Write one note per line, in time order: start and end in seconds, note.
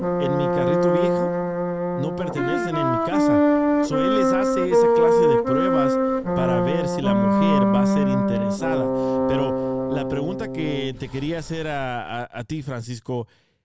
0.00 2.34 F3
2.34 2.71 F4
2.71 3.10 E4
3.10 3.88 D4
3.90 4.68 C4
4.69 5.43 A#3
5.43 6.21 C4
6.24 7.02 F3
7.02 8.57 G3
8.57 10.91 C3